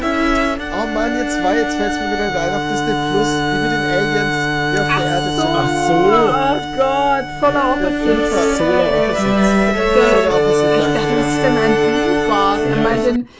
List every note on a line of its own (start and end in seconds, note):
0.00 0.58 C#4
0.00 0.57 E4
0.00 8.00 A4
0.00 0.58 E5
0.57 7.99 D4
0.57 2.27 D4
0.57 9.14 F#5
2.27 7.42 D3
7.45 8.31 D4
7.99 8.56 A4
7.99 9.73 D5
8.31 8.59 C#4
8.57 8.85 B3
8.57 9.72 B4
8.85 9.13 A3
9.14 9.74 G3
9.14 10.28 E5
9.74 10.29 A3
9.74 10.85 A4
9.74 10.31 C#5
10.29 12.56 D3
10.29 10.84 D5
10.29 13.16 F#5
10.84 13.14 D4
10.84 13.13 A4
12.56 13.13 A3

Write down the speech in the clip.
Oh Mann, jetzt war, jetzt fällt es mir wieder ein auf Disney Plus, die mit den Aliens, die auf der Ach Erde so. sind. Ach so. Oh Gott, Solar Der Opposites. Blooper. Solar Opposites. Da, Solar Opposite, ich danke, dachte, ja. was ist denn ein Blue Bart? Er Ja, meint ich- den.